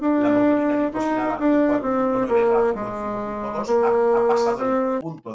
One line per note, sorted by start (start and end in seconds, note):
0.00 0.91 D4
0.93 1.38 D#4
1.38 1.82 D4
1.82 2.27 C4
2.28 2.74 A#3
2.74 3.65 G#3
3.66 4.57 A#3
4.57 5.01 C4